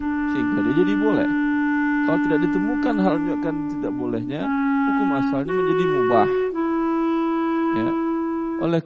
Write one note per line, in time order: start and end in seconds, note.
0.00 4.34 D4
4.38 5.45 C#4
5.45 6.52 F#4
6.52 8.70 E4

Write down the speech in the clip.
sehingga dia jadi boleh. Kalau tidak ditemukan hal menunjukkan tidak bolehnya, hukum asalnya menjadi mubah. Ya. Oleh